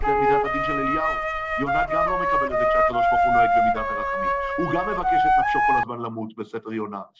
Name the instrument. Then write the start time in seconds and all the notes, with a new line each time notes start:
flute
0.02 G#4
0.43 D#5
1.66 F5
1.87 D#5
2.07 C#5
2.50 D#5
2.92 F5
3.74 C#5
5.01 F#5
5.42 G#5